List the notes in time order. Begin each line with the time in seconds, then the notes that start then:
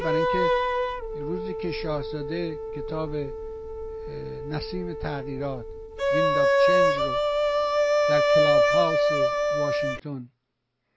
0.00 B4
1.00 A4
5.99 C#5
6.97 D5